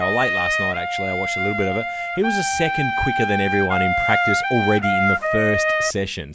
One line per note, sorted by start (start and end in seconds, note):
0.00 0.73 D#5
0.73 2.21 F5
2.22 3.70 G5
3.70 4.43 F5
4.43 4.80 G5
4.81 5.19 F5
5.21 5.91 D#5